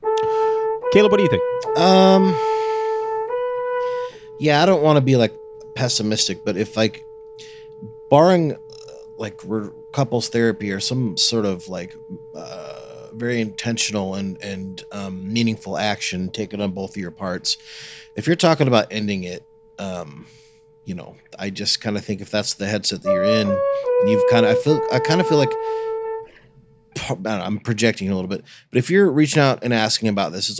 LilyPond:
\new Staff \with { instrumentName = "horn" } { \time 4/4 \tempo 4 = 73 a'4 b'4 a'2 | b'4 a'2.~ | a'1~ | a'1~ |
a'1~ | a'1~ | a'1 | d''8 cis''8 b'4 a'2 | }